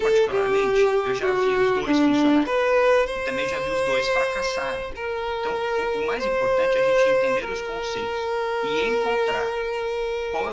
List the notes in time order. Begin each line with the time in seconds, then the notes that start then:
0.00 A4
0.31 G4
1.21 F#4
1.86 D4
2.45 B4
3.06 C5
4.95 A#4
6.19 C5
7.41 A#4